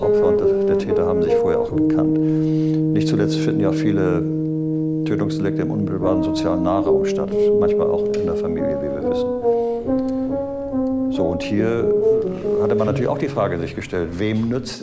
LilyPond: \new Staff \with { instrumentName = "tuba" } { \time 4/4 \tempo 4 = 140 gis4 g4 gis4 ais4 | dis1~ | dis1~ | dis2 dis'2 |
g4 gis2. | cis'4 b4 ais4 c'4 | cis'4 c'4 cis'4 fis8 gis8 | a8 fis8 gis4 cis2 | }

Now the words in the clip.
Opfer und der Täter haben sich vorher auch gekannt. Nicht zuletzt finden ja viele Tötungsdelikte im unmittelbaren sozialen Nahraum statt, manchmal auch in der Familie, wie wir wissen. So, und hier äh, hatte man natürlich auch die Frage sich gestellt, wem nützt